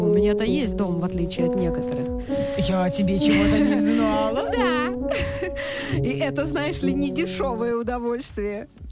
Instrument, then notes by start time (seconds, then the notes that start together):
tuba
0.00 G#3
0.46 F#3
1.37 B3
2.28 C#4
3.19 D4
4.11 C#4
4.55 B3
5.00 C#4
5.92 C#3
6.81 F#3